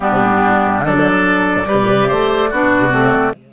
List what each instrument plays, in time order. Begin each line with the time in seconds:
0.00 bassoon G3, clarinet B3, oboe D4, flute G4
0.83 bassoon F#3, clarinet D4, oboe A4, flute D5
1.65 bassoon G3, clarinet G4, oboe B4
2.07 bassoon A3, oboe C5
2.49 bassoon B3, clarinet D4, oboe F#4
2.90 bassoon A3, clarinet C4